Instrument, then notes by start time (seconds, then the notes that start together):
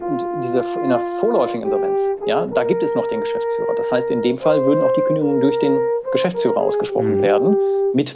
horn
0.00 F4
1.62 G4
2.20 G#4
2.51 A#4
4.41 C5
5.20 A#4
6.04 C5
6.34 A#4
6.59 G#4
6.87 G4